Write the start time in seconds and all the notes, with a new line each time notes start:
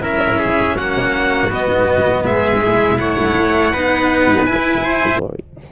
0.00 C#4 E4 A#4 E5
0.38 G#4
0.74 A#3 C#4 F#4 F#5
1.49 B3 D#5
2.24 G#3 G#4 E5
2.63 E4
2.98 A3 C#5 F#5
3.72 B3 D#4 B4
4.45 E4 G#5
4.83 C5